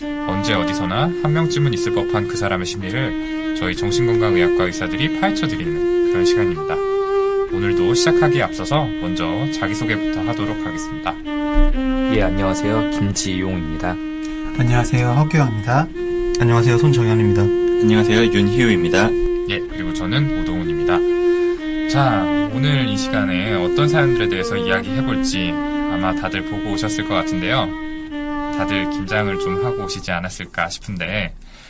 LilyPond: \new Staff \with { instrumentName = "viola" } { \time 4/4 \tempo 4 = 64 d'4 f'2 dis'4 | f'4 dis'4 f'4 g'4 | f'4 dis'2. | d'8 c'8 d'4 dis'2~ |
dis'4 f'2.~ | f'4 dis'4 f'4 dis'8 d'8 | c'4 f'4 ais8 c'8 d'4 | dis'2 d'4 g'4 | }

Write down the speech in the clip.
언제 어디서나 한 명쯤은 있을 법한 그 사람의 심리를 저희 정신건강의학과 의사들이 파헤쳐 드리는 그런 시간입니다. 오늘도 시작하기에 앞서서 먼저 자기소개부터 하도록 하겠습니다. 예, 안녕하세요. 김지용입니다. 안녕하세요. 허규영입니다. 안녕하세요. 손정현입니다. 안녕하세요. 윤희우입니다. 예, 그리고 저는 오동훈입니다. 자, 오늘 이 시간에 어떤 사연들에 대해서 이야기해볼지 아마 다들 보고 오셨을 것 같은데요. 다들 긴장을 좀 하고 오시지 않았을까 싶은데,